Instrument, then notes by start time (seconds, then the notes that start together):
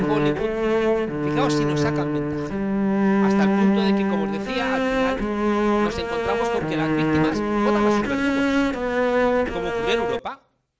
cello
0.00 D3
0.38 A3
1.08 D3
2.49 G3
4.45 C4
5.19 G#3
5.90 A#3
6.61 D#3
7.33 G#3
8.05 C#4
8.74 B3
9.48 A#3